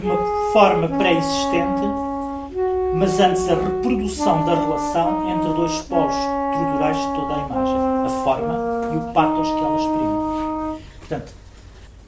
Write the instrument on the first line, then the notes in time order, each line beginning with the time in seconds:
saxophone
0.00 G#4
0.84 C#4
2.49 F#4
4.13 D4
4.98 D#4
5.86 C#4
7.48 C4
8.33 A#3
9.15 D#4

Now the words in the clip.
uma forma pré-existente, mas antes a reprodução da relação entre dois polos estruturais de toda a imagem, a forma e o patos que ela exprime. Portanto,